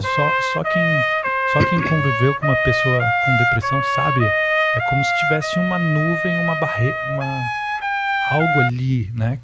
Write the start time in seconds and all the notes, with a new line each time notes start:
0.03 C5
0.64 D#5
1.23 C5
1.79 C#5
2.41 D#5
2.99 F5
3.61 C#5
4.19 D#5
4.79 F5
5.40 D#5
7.20 G#5
7.81 G5
8.39 F5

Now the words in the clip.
Só, só, quem, só quem conviveu com uma pessoa com depressão sabe. É como se tivesse uma nuvem, uma barreira, uma algo ali, né?